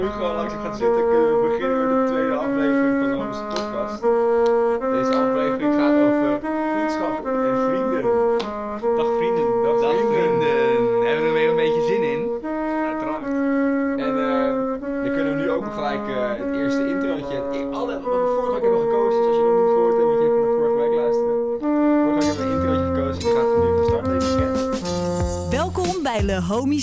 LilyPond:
\new Staff \with { instrumentName = "bassoon" } { \time 4/4 \tempo 4 = 75 gis4 ais4 c'4 cis'4 | gis4 ais4 c'4 d'4 | dis'4 c'4 ais8 gis8 ais4~ | ais2.~ ais8 dis'8~ |
dis'8 cis'4 c'4 cis'4 gis8~ | gis8 cis'4 cis4 b8. ais8.~ | ais2. d'4 | c'4 ais4 c'4 f4 | }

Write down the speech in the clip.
Hugo langzaam gaat zitten, kunnen we beginnen met de tweede aflevering van de Podcast. Deze aflevering gaat over vriendschap en vrienden. Dag vrienden. Dag, Dag vrienden. vrienden. Hebben we er weer een beetje zin in? Uiteraard. En ehm, dan kunnen we nu ook gelijk eh, het eerste introotje. Het, i- alle, wat we vorige week hebben gekozen, dus als je het nog niet gehoord hebt, moet je even naar vorige week luisteren. Vorige week hebben we een introotje gekozen, die gaat nu van start, denk ik, hè? Welkom bij Le Homies